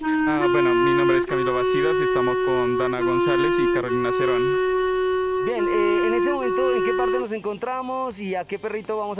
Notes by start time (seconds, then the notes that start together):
0.00 D#4
0.39 F4
1.27 F#4
2.97 F4
3.84 F#4
5.54 F4
6.38 F#4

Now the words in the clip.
Ah, bueno, mi nombre es Camilo Bastidas y estamos con Dana González y Carolina Cerón. Bien, eh, en ese momento, ¿en qué parte nos encontramos y a qué perrito vamos